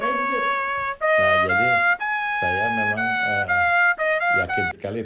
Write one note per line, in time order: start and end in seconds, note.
0.00 0.98 C#5
1.01 1.48 D#5
1.48 1.98 F5
1.99 2.96 G#5
2.96 3.46 F#5
3.47 3.97 F5
3.97 4.20 D#5
4.20 4.44 F5
4.48 4.71 F#5